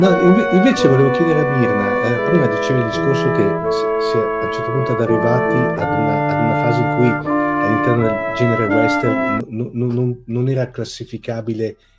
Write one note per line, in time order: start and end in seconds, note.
0.00 0.74 A#3
0.00 2.15 F#4
0.00 0.72 C#5
0.00 0.72 F#5
0.72 2.16 B3
0.72 2.91 B4
0.72 3.61 D5
2.15 2.88 G#3
2.15 5.04 E4
2.91 3.61 E3
2.91 3.63 G#4
3.61 5.06 A3
3.61 9.41 A4
3.61 5.05 C#5
5.04 5.44 F3
5.04 5.77 A3
5.04 5.77 D5
5.44 5.80 E3
5.78 7.23 D3
5.78 7.23 D4
5.78 7.25 F5
7.23 7.96 D4
7.23 7.98 F4
7.23 7.97 D5
7.98 8.67 C#4
7.98 8.68 E4
7.98 8.70 E5
8.67 9.03 D4
8.67 9.04 D4
8.67 9.03 F5
9.03 9.41 C4
9.03 9.40 E4
9.03 9.39 E5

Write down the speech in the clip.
No, invece volevo chiedere a Mirna, eh, prima dicevi il discorso che si, si è a un certo punto ad arrivati ad una, ad una, fase in cui all'interno del genere western n- n- n- non era classificabile